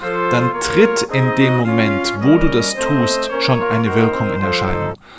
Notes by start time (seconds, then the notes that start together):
0.00 F3 F4 A4 C5
0.52 A#3 C#5
0.59 A#4
1.08 C4 D#4 G#4 D#5
1.37 F#4
1.64 C#4 F4 F5
2.20 G3 A#4 D#5
2.74 A3 C4 C5
3.28 A#3 C#4 C#5
3.59 F4 A#4
3.85 D#3 F#4 C5
4.11 C4
4.39 F3 F4 A4
4.67 D#4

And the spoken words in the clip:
dann tritt in dem Moment, wo du das tust, schon eine Wirkung in Erscheinung.